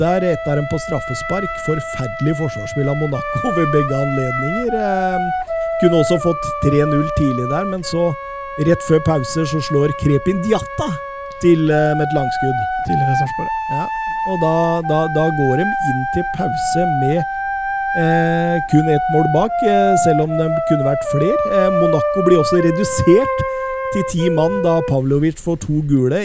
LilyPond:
\new Staff \with { instrumentName = "flute" } { \time 4/4 \tempo 4 = 77 e''1 | d''4 e''4 fis''4 e''4 | d''2 cis''2~ | cis''2. fis''4~ |
fis''8 g''8 a''2 g''4~ | g''4 fis''4 g''2 | fis''4 f''4 e''4 d''4~ | d''4 c''2 b'4 | }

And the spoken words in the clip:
der, ett av dem på straffespark. Forferdelig forsvarsspill av Monaco ved begge anledninger. Eh, kunne også fått 3-0 tidlig der, men så, rett før pause, så slår Krepin Diatta til eh, med et langskudd. Tidligere Sarpsborg. Ja, og da, da, da går de inn til pause med eh, kun ett mål bak, eh, selv om det kunne vært flere. Monaco blir også redusert til ti mann da Pavlovic får to gule.